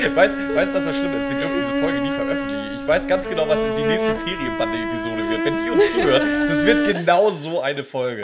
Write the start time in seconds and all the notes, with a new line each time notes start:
0.00 C#4
3.23 A3
4.15 E4
6.04 D4